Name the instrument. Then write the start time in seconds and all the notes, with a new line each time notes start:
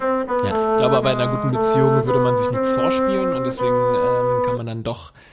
bassoon
0.00 C4
0.27 B3
0.49 A3
1.01 G#3
1.52 A3
2.05 B3
2.52 C4
3.57 B3